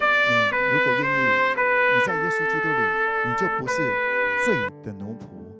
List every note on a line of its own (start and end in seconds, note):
0.00 0.52 D5
0.52 1.03 B4
1.03 1.55 C5
1.56 2.07 B4
2.07 3.64 A4
3.66 4.69 B4